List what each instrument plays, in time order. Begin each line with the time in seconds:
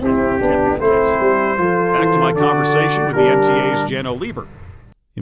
0.00 tuba C4, trombone C4, horn E4, trumpet G4
0.38 tuba B3, horn D4, trombone D4
0.79 tuba A3, horn C4, trombone E4, trumpet C5
1.19 tuba G3
1.57 tuba F3, trombone F4, horn A4
1.96 tuba E3
2.34 tuba D3, trombone F#4, trumpet D5
3.12 tuba G3, trombone D4, horn G4, trumpet A#4